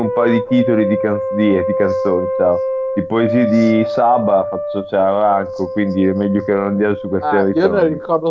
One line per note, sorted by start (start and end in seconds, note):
0.00 0.45 B4
0.47 3.15 C5
3.17 4.96 D5
4.96 8.28 C5